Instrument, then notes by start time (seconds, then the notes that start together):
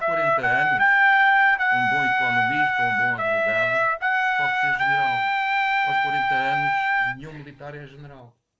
trumpet
0.00 E5
0.42 F#5
0.79 G5
1.58 F#5
3.17 E5
4.01 F#5
4.79 G5